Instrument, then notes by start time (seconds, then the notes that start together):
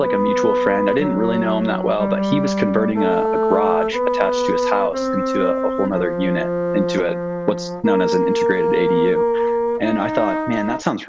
bassoon
0.00 B3
0.98 F#3
1.97 G3
2.94 A3
3.91 B3
4.91 C4
5.91 F3
7.83 A#3
9.82 D#4